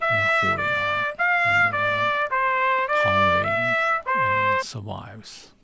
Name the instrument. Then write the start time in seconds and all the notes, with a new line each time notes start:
trumpet
0.00 E5
0.57 D5
1.18 F5
1.72 D5
2.30 C5
2.88 D5
3.43 E5
4.05 C5